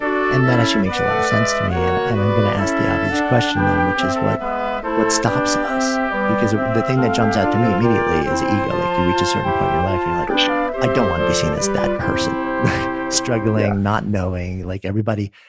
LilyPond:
<<
  \new Staff \with { instrumentName = "flute" } { \time 4/4 \tempo 4 = 140 d''4 e''4 fis''4 e''4 | fis''4 d''4 e''4~ e''16 fis''8.~ | fis''16 g''4 e''2 c''8.~ | c''16 d''4 e''4 d''4 e''8.~ |
e''16 f''2 g''4.~ g''16~ | g''16 a''4.~ a''16 g''4 a''4 | g''8 f''8 e''4 d''2 | c''1 | }
  \new Staff \with { instrumentName = "oboe" } { \time 4/4 a'2 d''2 | cis''4 b'4 a'2~ | a'16 g'4. a'8 b'4 a'8.~ | a'16 g'2.~ g'8.~ |
g'16 f'8 g'8 a'4 d''4 c''8.~ | c''1 | d''4 c''2 b'4 | g'1 | }
  \new Staff \with { instrumentName = "clarinet" } { \time 4/4 fis'4 e'4 b'2 | fis'2 e'4~ e'16 d'8.~ | d'4~ d'16 c'4 b4 e'8.~ | e'16 d'4 c'4 g4 c'8.~ |
c'4~ c'16 f'2 e'8.~ | e'16 f'4.~ f'16 g'4 f'4 | d'4 g'4 a'4 g'8 f'8 | e'1 | }
  \new Staff \with { instrumentName = "bassoon" } { \time 4/4 d'4 cis'4 b8 a8 gis4 | ais4 b4 cis'4~ cis'16 d'8.~ | d'16 b4 c'4 gis4 a8.~ | a16 b4 c'4 b4 c'8.~ |
c'16 a4 d'8 c'8 ais4 c'8.~ | c'16 f4 f'8. e'4 f'4 | b4 c'4 f4 g4 | c1 | }
>>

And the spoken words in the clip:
And that actually makes a lot of sense to me. And, and I'm going to ask the obvious question then, which is what, what stops us? Because the thing that jumps out to me immediately is ego. Like you reach a certain point in your life and you're like, sure. I don't want to be seen as that person, struggling, yeah. not knowing, like everybody.